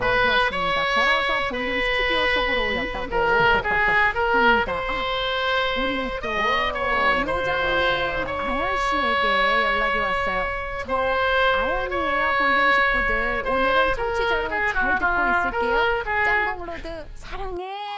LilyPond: \new Staff \with { instrumentName = "oboe" } { \time 4/4 \tempo 4 = 116 b'4 cis''2 b'4~ | b'2 ais'4 gis'4 | ais'4 c''2. | dis''4 cis''4 c''2 |
cis''1~ | cis''4 c''2 cis''4~ | cis''2 c''4 ais'4 | gis'8 fis'8 f'4 ais'4 gis'4 | }